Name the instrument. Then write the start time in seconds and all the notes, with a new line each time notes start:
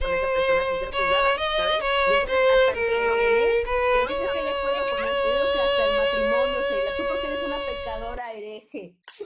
violin
0.00 C5
0.92 C#5
1.37 D#5
1.81 C#5
2.27 C5
2.73 A#4
3.65 B4
4.07 C#5